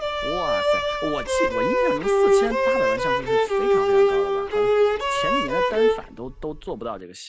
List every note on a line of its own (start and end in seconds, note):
0.00 1.25 D5
1.26 1.50 C5
1.50 2.00 B4
2.03 2.50 G4
2.50 2.97 C5
2.97 3.22 B4
3.26 3.48 A4
3.48 4.48 G4
4.51 4.99 G#4
4.99 5.48 C#5
5.48 5.73 B4
5.74 5.99 A4